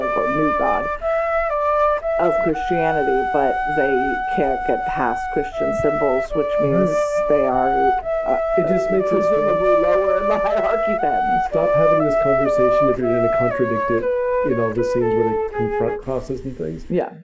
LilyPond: \new Staff \with { instrumentName = "flute" } { \time 4/4 \tempo 4 = 120 d''2 e''4 d''4 | e''4 fis''2.~ | fis''2. e''4~ | e''8 d''2~ d''8 fis''4 |
e''2 d''2~ | d''4 e''4 fis''4 d''4 | e''4 d''4 e''4 cis''4 | b'4 cis''8 b'8 a'4 gis'4 | }